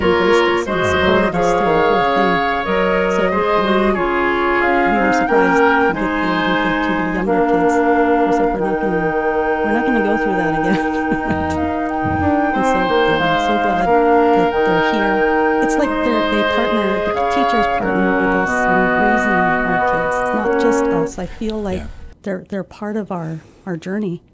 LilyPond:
<<
  \new Staff \with { instrumentName = "flute" } { \time 4/4 \tempo 4 = 91 cis''4 dis''4 f''2 | dis''2 cis''4 f''4 | g''4 gis''2 f''4~ | f''4 g''2.~ |
g''4. f''8 g''2 | f''2 g''2 | dis''2 f''4 ais'4 | dis''2. cis''4 | }
  \new Staff \with { instrumentName = "oboe" } { \time 4/4 ais'4 c''4 cis''2~ | cis''4 c''4 gis'2 | ais'4 c''2 ais'4~ | ais'1~ |
ais'2. c''4~ | c''4 ais'2. | c''2 cis''4 fis'4~ | fis'1 | }
  \new Staff \with { instrumentName = "clarinet" } { \time 4/4 f'4 fis'4 gis'2 | ais'4 gis'8 fis'8 f'4. dis'8 | cis'4 dis'2 d'4~ | d'4 dis'2.~ |
dis'1~ | dis'4 d'4 dis'2~ | dis'4 gis'2 cis'4 | b2. cis'4 | }
  \new Staff \with { instrumentName = "bassoon" } { \time 4/4 ais4 gis8 fis8 f8 dis8 cis4 | fis4 gis4 cis4 cis'8 c'8 | ais4 gis2 ais4~ | ais4 dis2.~ |
dis4 dis'4. d'8 c'8 ais8 | gis4 ais4 dis2 | gis2 cis4 fis4 | b,2 b4 ais4 | }
>>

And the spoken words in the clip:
embraced us and ah. supported us through the whole thing. So when we were surprised with the the two younger kids, it was like we're not gonna we're not gonna go through that again. Mm. Yeah. And so yeah, I'm so glad that they're here. It's like they're they partner the teachers partner with us in raising our kids. It's not just us. I feel like Yeah. they're they're part of our our journey.